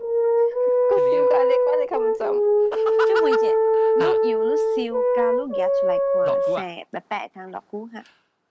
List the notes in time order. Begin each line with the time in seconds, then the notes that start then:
0.00 A#4
0.52 B4
1.91 A4
2.20 G#4
2.71 A4
4.91 B4
5.49 C#5